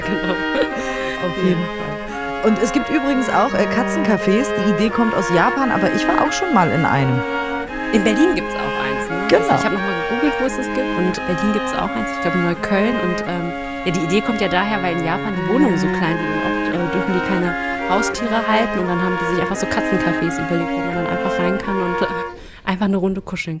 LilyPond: <<
  \new Staff \with { instrumentName = "trumpet" } { \time 4/4 \tempo 4 = 86 dis''2. f''4~ | f''4 dis''2 cis''4 | dis''4 f''4 fis''4 gis''4~ | gis''4 f''4 g''4 gis''4~ |
gis''4 f''4 dis''4 f''4~ | f''2 ais''4 gis''4 | fis''4 f''4 dis''4 cis''4 | dis''4 f''2 cis''4 | }
  \new Staff \with { instrumentName = "oboe" } { \time 4/4 ais'4 c''2 cis''4~ | cis''2 c''4 ais'4 | gis'2 ais'4 gis'4 | c''4 cis''2 c''4 |
dis''4 cis''4 c''4 cis''4~ | cis''2. c''4 | ais'4 gis'8 ais'8 c''4 ais'4 | gis'4. ais'8 c''4 ais'4 | }
  \new Staff \with { instrumentName = "cello" } { \time 4/4 g'2 gis'2 | ais'2 gis'4 f'4 | dis'4 cis'2 dis'4 | gis'2 ais'4 dis'4 |
gis'1~ | gis'2 fis'8 f'8 dis'4 | cis'8 dis'8 f'8 g'8 gis'4 f'4 | dis'4 cis'4 c'4 f'4 | }
  \new Staff \with { instrumentName = "cello" } { \time 4/4 dis'4 c'4 gis4 cis'8 c'8 | ais8 gis8 g4 gis4 ais4 | c'4 cis'4 ais4 c'4 | gis4 cis'4 ais4 gis4 |
c'4 cis'4 gis4 cis'4~ | cis'4 cis4 fis4 gis4 | ais8 c'8 cis'4 gis4 ais4 | c'4 cis'4 a4 ais4 | }
>>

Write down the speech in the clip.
genau. auf jeden ja. Fall. Und es gibt übrigens auch äh, Katzencafés. Die Idee kommt aus Japan, aber ich war auch schon mal in einem. In Berlin gibt es auch eins, ne? Genau. Also ich habe nochmal gegoogelt, wo es das gibt. Und in Berlin gibt es auch eins, ich glaube in Neukölln. Und ähm, ja, die Idee kommt ja daher, weil in Japan die Wohnungen so klein sind und oft äh, dürfen die keine Haustiere halten. Und dann haben die sich einfach so Katzencafés überlegt, wo man dann einfach rein kann und äh, einfach eine Runde kuscheln